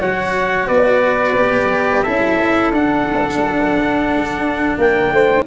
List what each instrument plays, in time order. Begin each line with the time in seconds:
0.00 tuba F#3, cello F#4, flute C#5, trumpet F#5
0.67 tuba B3, flute B4, trumpet D5
1.37 cello G4
2.02 tuba C#4, cello E4, flute A4, trumpet E5
2.71 tuba D4, cello D4, trumpet F#5
4.78 tuba A#3, flute A#4, trumpet G5
5.11 tuba A3, flute C5